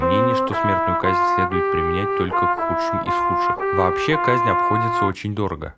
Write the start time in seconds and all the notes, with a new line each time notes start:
0.00 C4
0.52 E4
1.03 F4
1.50 G4
2.32 F4
2.57 E4
3.06 F4
3.59 G4
4.12 F4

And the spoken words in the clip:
мнения, что смертную казнь следует применять только к худшим из худших. Вообще казнь обходится очень дорого.